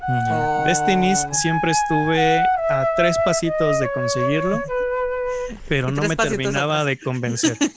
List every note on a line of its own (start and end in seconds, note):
0.00 1.29 F#5
1.30 2.15 G#5
2.15 2.56 F#5
2.56 3.42 E5
3.43 3.83 D#5
3.83 4.67 C#5
4.67 5.53 B4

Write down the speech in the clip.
Oh. Destinies siempre estuve a tres pasitos de conseguirlo, pero no me terminaba de convencer.